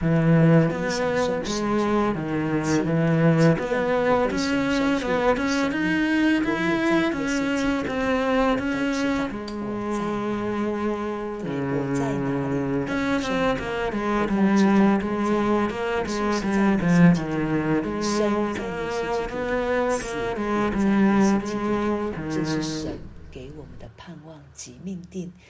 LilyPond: \new Staff \with { instrumentName = "cello" } { \time 4/4 \tempo 4 = 84 e4 b4 gis4 dis4 | e4 b4 cis'4 b8 cis'8 | dis'4 e'4 cis'4 c'4 | cis'4 gis2. |
cis2 cis'8 c'8 ais8 gis8 | g4 gis4 ais8 gis8 g8 f8 | dis4 gis4 ais4 b4 | ais8 gis8 g4 gis4 dis4 | }